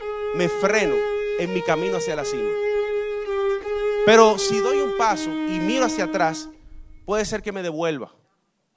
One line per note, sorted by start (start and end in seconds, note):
0.00 1.45 G#4
1.46 2.18 A#4
2.19 3.25 G#4
3.25 3.61 G4
3.63 4.35 G#4
4.35 5.07 G4
5.08 6.53 D#4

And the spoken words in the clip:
me freno en mi camino hacia la cima. Pero si doy un paso y miro hacia atrás, puede ser que me devuelva.